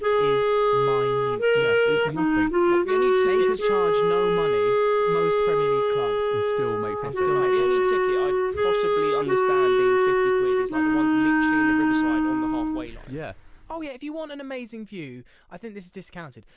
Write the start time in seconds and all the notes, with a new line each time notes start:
0.00 G#4
1.38 A#4
2.13 D#4
2.50 F4
2.84 F#4
3.58 G#4
7.13 F#4
8.53 G#4
9.26 F#4
10.69 D#4